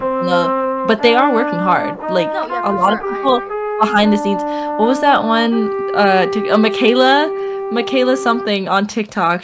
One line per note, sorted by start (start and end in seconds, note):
0.00 0.98 C4
0.98 1.98 D4
2.01 2.49 D#4
2.49 2.99 F4
3.00 3.49 G4
3.49 3.99 G#4
4.01 5.50 D4
5.50 8.49 G4